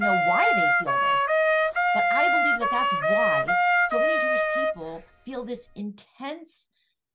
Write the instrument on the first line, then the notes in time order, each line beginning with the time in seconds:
trumpet
0.00 F5
0.86 C#5
1.27 D#5
1.75 F5
2.60 C#5
3.01 D#5
3.46 F5
3.90 D#5